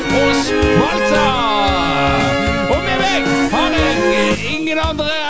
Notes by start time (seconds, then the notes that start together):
0.00 A#3 C#4 A#4 F#5
0.44 C4 D#4 G#4 G#5
0.88 G#3 G#4 C5
1.32 C#4 C#5 F5
2.85 C4
3.06 A#3 C#4 F#5
3.49 C4 D#4 D#5 G#5
3.72 A#3 C#5
3.93 G#3 F4 C5
4.17 D#4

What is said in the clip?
og spalter. Og med meg har jeg ingen andre